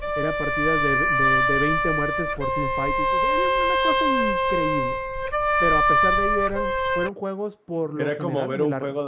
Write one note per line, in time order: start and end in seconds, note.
0.00 2.35 D5
2.40 5.31 C5
5.31 6.49 D5
6.55 7.09 C5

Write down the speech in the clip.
eran partidas de, de, 20 muertes por teamfight. Era una cosa increíble. Pero a pesar de ello, eran, fueron juegos por lo Era como ver un juego